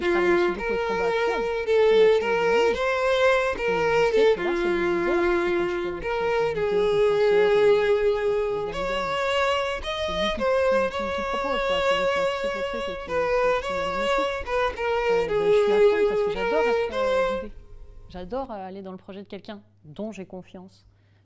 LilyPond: \new Staff \with { instrumentName = "violin" } { \time 4/4 \tempo 4 = 110 f'4 ais'2 a'4 | ais'4 c''4. ais'4 a'8 | f'2. ais'4 | gis'1 |
cis''2 dis''4 c''4 | cis''1 | b'4 cis''4. b'8 ais'4 | gis'2 ais'4 c''4 | }